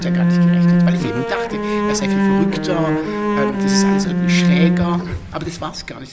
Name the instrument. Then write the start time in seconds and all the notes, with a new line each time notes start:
cello
0.00 F3
0.99 A#3
1.49 G#3
1.99 G3
2.55 D#3
3.04 G#3
3.53 G3
4.04 F3